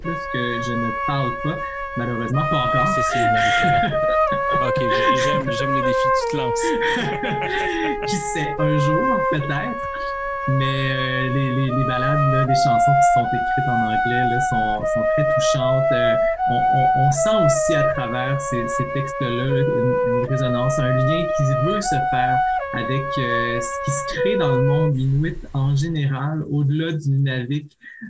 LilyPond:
\new Staff \with { instrumentName = "flute" } { \time 4/4 \tempo 4 = 77 cis''2. dis''4 | f''4 dis''8 cis''8 c''4 cis''8 c''8 | ais'4 gis'2 c''4 | cis''2. dis''4 |
f''4 fis''2 dis''4 | e''4 fis''4 e''8 dis''8 cis''4~ | cis''4 b'4 dis''2 | fis''4 cis''2 b'4 | }